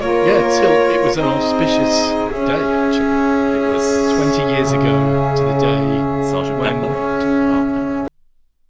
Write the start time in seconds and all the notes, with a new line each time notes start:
0.00 A#3 F4 A#4 C#5
1.15 C4 D#4 G#4 D#5
2.31 C#4 E5
4.62 C#3
6.92 C#4